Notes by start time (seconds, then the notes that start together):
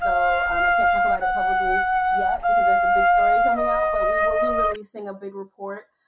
0.00 F5
1.19 F#5
2.42 F5
3.56 D#5